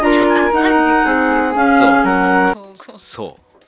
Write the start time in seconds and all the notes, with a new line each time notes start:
0.00 D4 F4 A#4 A#5
0.28 G#5
0.52 D#4 F#5
1.05 C4 G#4
1.55 C#4 F5
2.03 F#3 A#4 F#5